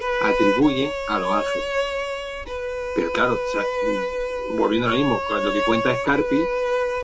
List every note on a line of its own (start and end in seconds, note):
0.00 0.61 B4
0.62 2.45 C#5
2.46 4.85 B4
4.85 6.08 C#5
6.13 7.03 B4